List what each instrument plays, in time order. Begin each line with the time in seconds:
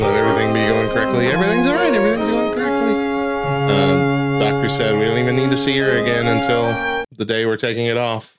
0.00 double bass D#4, saxophone G4, horn A#4, violin D#5
0.21 double bass C#4
0.39 double bass C4, horn C5
0.65 double bass A#3
0.84 double bass G#3, saxophone C4
1.05 double bass G3
1.29 double bass F3, saxophone F4, violin G#5
1.69 double bass A#3, horn A#4, violin C#5
2.13 double bass C4, saxophone D#4, horn G#4, violin D#5
2.56 saxophone C#4, double bass C#4, violin F5
3.44 double bass C#3
5.37 double bass C#4
5.78 saxophone G#3, double bass C4, violin D#5
6.20 saxophone C#4, double bass C#4, violin F5
6.62 double bass A#3, horn A#4, violin G5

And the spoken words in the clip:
Let everything be going correctly. Everything's all right. Everything's going correctly. Um, doctor said we don't even need to see her again until the day we're taking it off.